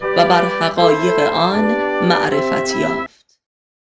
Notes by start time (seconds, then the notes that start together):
0.00 G3 G4 B4 D5
0.76 A3 E4 A4 C5
1.50 B3 D4 G4 D5
2.30 C4 E5
2.69 E4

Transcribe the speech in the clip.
و بر حقایق آن معرفت یافت